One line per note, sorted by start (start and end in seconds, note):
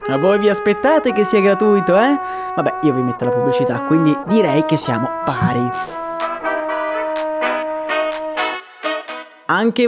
0.01 1.06 G#4
1.06 3.20 F#4
3.20 3.73 B3
3.73 4.26 C#4
4.28 4.81 D#4
4.84 5.34 E4
5.34 5.87 F#4
5.88 6.41 E4
6.41 8.55 D#4